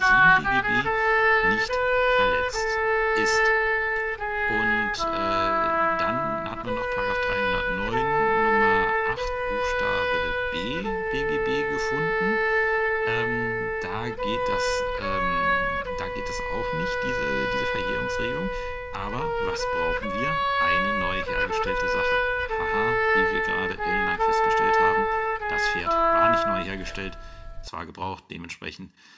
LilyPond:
\new Staff \with { instrumentName = "oboe" } { \time 4/4 \tempo 4 = 72 fis'8 g'16 gis'16 a'4 b'4 a'4~ | a'4 gis'4 e'2 | b'4. a'4. b'4~ | b'4 a'2.~ |
a'4 b'4 cis''4 b'4~ | b'2. ais'8 b'8 | cis''4. b'16 a'16 b'4 a'4~ | a'8 gis'8 a'4. gis'8 e'4 | }